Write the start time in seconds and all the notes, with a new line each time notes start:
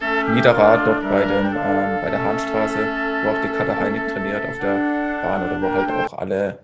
0.00 A3 C#4 A4 E5
0.25 G4
0.50 A#3 D4 F4 D5
0.76 A3
1.01 G3 A#4 E5
1.27 F5
1.42 G5
1.50 D3 A4 F5
2.03 A3 C#4 E5
4.57 D4 F#5
5.60 A#3 A#4 G5
5.84 A3 C5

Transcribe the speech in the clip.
Niederrad, dort bei, dem, ähm, bei der Hahnstraße, wo auch die Kater Heinig trainiert auf der Bahn oder wo halt auch alle